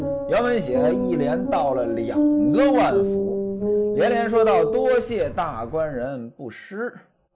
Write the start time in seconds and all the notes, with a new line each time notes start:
0.00 C#4
0.73 B3
1.44 C#4
2.13 D4
2.89 G3
3.59 G#3
4.32 A3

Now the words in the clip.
原文写一连道了两个万福，连连说道：“多谢大官人不施。”